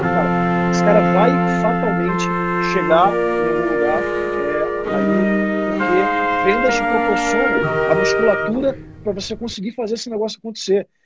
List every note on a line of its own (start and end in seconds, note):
0.00 3.01 F3
0.00 2.08 C4
0.00 3.03 A4
0.00 2.08 F5
2.08 4.84 F4
2.08 3.00 C5
3.01 3.93 A#3
3.01 5.78 A#4
3.01 4.86 D5
3.93 4.85 G#3
4.84 5.79 G3
4.84 6.68 D#4
4.84 5.79 D#5
5.78 6.69 G#3
5.78 6.68 C5
5.78 7.62 F5
6.68 7.62 A#3
6.68 7.62 D4
6.68 8.53 A#4
7.62 8.54 D#3
7.62 8.54 G4
7.62 8.54 D#5